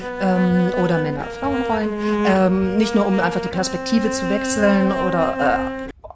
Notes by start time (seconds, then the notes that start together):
0.00 B3
1.22 A#3
1.81 G#3
2.36 A#3
3.52 C4